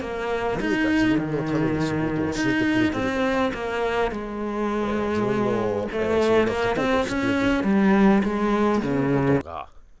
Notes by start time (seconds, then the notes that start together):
0.00 A#3
0.59 D#4
1.18 D#3
2.35 D#4
2.93 C4
3.53 A#3
4.11 G#3
5.91 A3
6.47 A#3
6.75 C4
7.08 C#4
7.63 G3
8.23 G#3
8.83 C#3